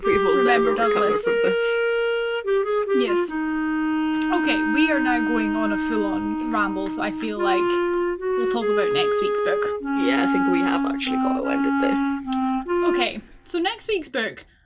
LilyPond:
\new Staff \with { instrumentName = "clarinet" } { \time 4/4 \tempo 4 = 147 g'2 gis'4 ais'4~ | ais'2 g'8 gis'8 g'8 f'8 | dis'1~ | dis'1~ |
dis'2 f'2 | fis'4 gis'2. | cis'2. c'4 | cis'2 c'4 f'4 | }